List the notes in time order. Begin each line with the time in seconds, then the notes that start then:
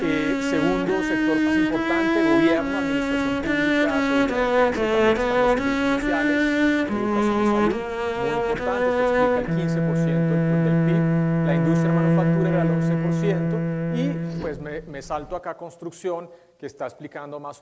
0.00 C#4
0.89 D#4
1.73 E4
2.57 C#4
3.46 D4
3.89 C#4
4.29 B3
4.75 A3
5.16 B3
5.57 C#4
6.01 D4
6.88 G#3
7.71 A#3
8.58 B3
9.47 E3